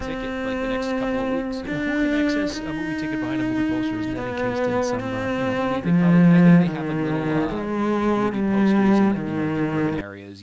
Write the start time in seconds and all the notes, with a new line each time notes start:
0.00 C4
1.67 D4
2.53 D#4
4.16 B3
5.00 C4
5.84 F3
6.66 D#3
7.49 G#3
8.32 G3
9.14 D#3